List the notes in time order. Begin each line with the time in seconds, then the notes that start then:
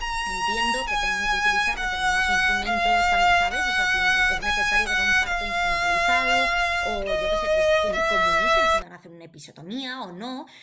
0.00 A#5
0.87 G#5
1.76 F#5
2.66 F5
3.50 F#5
4.42 G#5
4.86 F#5
5.25 F5
7.06 D#5
7.92 E5